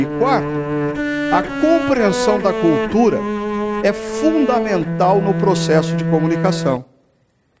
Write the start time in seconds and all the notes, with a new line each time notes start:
0.00 D3
0.95 D4
1.47 C#4
1.96 B3
2.40 A3
2.92 G#3
3.84 A3
4.84 E3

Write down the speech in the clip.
E quarto, A compreensão da cultura é fundamental no processo de comunicação.